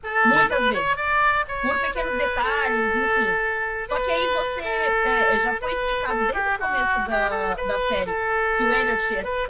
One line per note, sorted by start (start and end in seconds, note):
0.03 0.49 A4
0.49 0.73 B4
0.73 0.96 C#5
0.96 1.45 D5
1.48 1.94 C#5
1.94 2.43 B4
2.43 3.88 A4
3.88 4.61 B4
4.64 5.61 A4
5.61 6.08 B4
6.08 6.33 A4
6.33 6.57 G4
6.60 7.08 F#4
7.10 7.30 G4
7.30 7.55 A4
7.57 8.05 B4
8.06 9.23 A4
9.23 9.48 B4